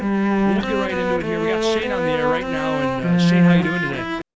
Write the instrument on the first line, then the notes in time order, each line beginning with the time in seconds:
cello
0.00 G3
0.61 C4
0.90 B3
1.21 A3
1.82 B3
2.41 C4
3.02 F3
3.63 F4
3.96 E4